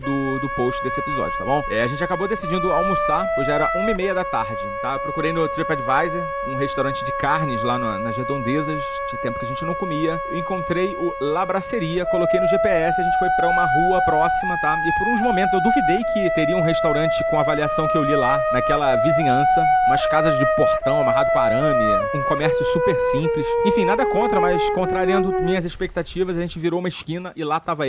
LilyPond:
\new Staff \with { instrumentName = "flute" } { \time 4/4 \tempo 4 = 75 cis''2. d''4 | e''4 cis''2.~ | cis''1~ | cis''2. e''4 |
fis''2 gis''4 fis''4 | e''2 dis''4. e''8 | fis''4 dis''4 e''4 dis''8 cis''8 | b'4 ais'4 gis'4 fis'4 | }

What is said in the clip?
do, do post desse episódio, tá bom? É, a gente acabou decidindo almoçar, pois já era uma e meia da tarde, tá? Eu procurei no TripAdvisor um restaurante de carnes lá no, nas redondezas, tinha tempo que a gente não comia. Eu encontrei o Labraceria, coloquei no GPS, a gente foi para uma rua próxima, tá? E por uns momentos momento eu duvidei que teria um restaurante com a avaliação que eu li lá, naquela vizinhança. Umas casas de portão amarrado com arame, um comércio super simples. Enfim, nada contra, mas contrariando minhas expectativas, a gente virou uma esquina e lá tava